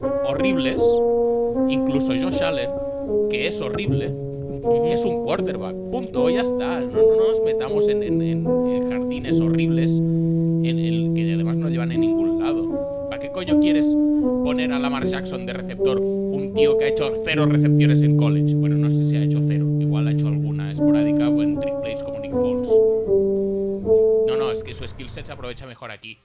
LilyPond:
\new Staff \with { instrumentName = "tuba" } { \time 4/4 \tempo 4 = 78 cis'8 c'8 ais4 c'4 cis'4 | gis4 cis4 ais4 fis4 | b4 a4 gis8 e8 b4 | e2.~ e8 e'8~ |
e'8 cis'4 d'4 b4 fis8~ | fis8 g4 a4 d4.~ | d2. d'4 | cis'4 b8 a8 g4 a4 | }